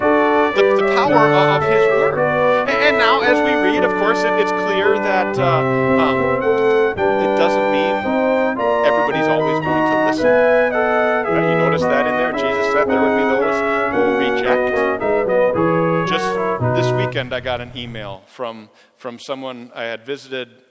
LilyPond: <<
  \new Staff \with { instrumentName = "trumpet" } { \time 4/4 \tempo 4 = 112 d''4. e''8 fis''4 e''4 | d''4 e''4 fis''4 d''4~ | d''4 b'4 e''2 | fis''4 g''2. |
ais''4 g''8 b''8 ais''4 gis''4 | fis''4 e''4 dis''4 e''4 | fis''4 e''4 fis''4 dis''4 | e''8 dis''8 cis''2 b'4 | }
  \new Staff \with { instrumentName = "horn" } { \time 4/4 a'4 b'8 cis''8 d''4 cis''4 | b'4 a'2.~ | a'4 g'2. | a'4 b'2 c''4 |
d''4 ais'4 dis''4 e''4 | dis''4 b'2 gis'4~ | gis'2 fis'2 | b'2 ais'4 fis'4 | }
  \new Staff \with { instrumentName = "trombone" } { \time 4/4 fis'4 g'4 a'4. g'8 | fis'4 e'4 d'2~ | d'2 c'2~ | c'4 d'2 dis'4 |
f'4 dis'4 fis'4 b'4 | a'4 gis'4 fis'4 e'4 | dis'4 cis'2 b8 cis'8 | dis'8 b8 gis'4 fis'8 e'8 dis'4 | }
  \new Staff \with { instrumentName = "tuba" } { \time 4/4 d'4 g4 d4 a4 | b4 cis'4 d'4 fis4~ | fis4 g4 c4 c'8 b8 | a4 g2 c'4 |
ais4 dis4 dis'4 b4~ | b4 e4 b4 cis'4 | c'4 cis'4 ais4 b8 ais8 | gis8 fis8 e4 fis4 b,4 | }
>>